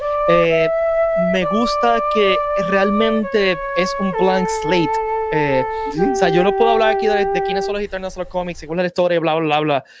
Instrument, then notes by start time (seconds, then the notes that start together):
flute
0.00 D5
0.48 E5
1.40 D5
3.22 C#5
4.12 A4
5.95 G4